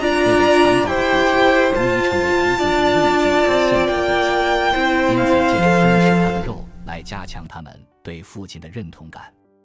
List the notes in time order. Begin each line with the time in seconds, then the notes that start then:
0.00 D4 F4 D5 A#5
0.86 E4 G4 C5 G5
1.73 F4 A5
2.58 D4 D5
3.46 C4
3.86 A#3 G5
4.72 C4 E4 C5
5.16 F5
5.56 F3 A4